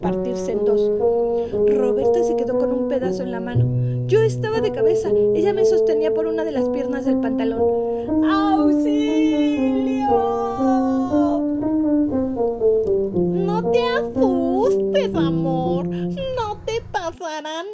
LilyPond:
\new Staff \with { instrumentName = "tuba" } { \time 4/4 \tempo 4 = 119 fis4 gis4 ais4 gis4 | ais4 b4 fis4 b,4~ | b,4 b8 a8 gis4 a4~ | a4 b4 c'4 ais4 |
dis'4 d'4 dis'8 d'8 c'4 | ais4 c'4 d'4 dis'8 d'8 | c'8 ais8 a8 g8 f4 ais4 | c'4 g4 e4 f4 | }